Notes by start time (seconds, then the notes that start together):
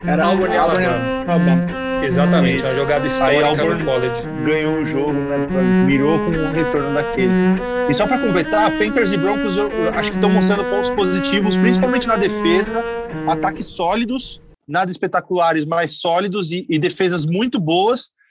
0.02 F3
0.20 G3
0.42 A3
0.62 A#3
0.84 C4
1.26 F3
1.71 C4
2.09 F3
2.55 A#3
2.94 C4
3.36 A#3
3.58 G#3
3.82 A#3
4.23 D#3
5.10 C#3
5.48 F#3
5.91 G#3
6.35 C#4
6.55 B3
6.76 A#3
7.18 F#3
7.57 B3
8.02 C#4
8.44 D#4
8.86 C#4
9.70 A3
9.95 G#3
10.12 F#3
10.55 B3
10.98 C#4
11.41 F#3
11.85 B3
12.04 A#3
12.25 G#3
12.66 A#3
13.12 D#3